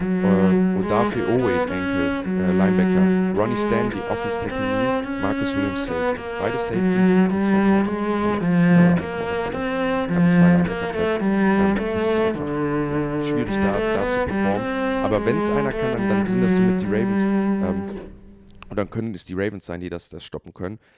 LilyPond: \new Staff \with { instrumentName = "cello" } { \time 4/4 \tempo 4 = 107 fis4. gis8 ais8 b8 cis'4 | fis2 gis4 ais4 | c'4 cis'4. b8 ais4 | fis4 g4 gis4 f4 |
ais4 c'4 f4 ais8 a8 | g4 a4 d2 | g8 a8 b8 g8 c'4 gis4 | a8 g8 fis4 g2 | }